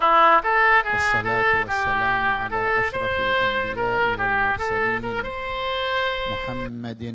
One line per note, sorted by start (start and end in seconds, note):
0.00 0.41 E4
0.43 0.84 A4
0.84 1.24 G#4
1.24 1.65 A4
1.67 2.50 G4
2.50 2.92 A4
2.92 3.75 C5
3.76 4.17 A#4
4.17 4.58 G4
4.58 4.99 A4
5.02 5.23 A#4
5.23 6.69 C5